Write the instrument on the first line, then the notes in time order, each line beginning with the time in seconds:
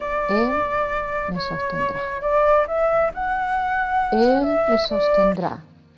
flute
0.00 D5
1.34 C#5
2.21 D5
2.67 E5
3.14 F#5
4.42 E5
4.89 D5